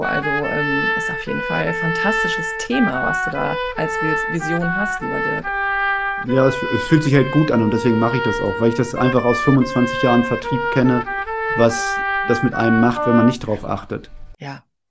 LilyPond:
\new Staff \with { instrumentName = "oboe" } { \time 4/4 \tempo 4 = 144 fis'8 gis'8 a'2 b'4 | a'2~ a'8 g'8 fis'4 | b'4 a'4. g'8 fis'4 | a'4 g'2 b'4~ |
b'4 c''4 ais'2~ | ais'4. c''8 d''4 c''4~ | c''4 ais'4 a'8 g'8 a'4 | g'2 fis'4 d'4 | }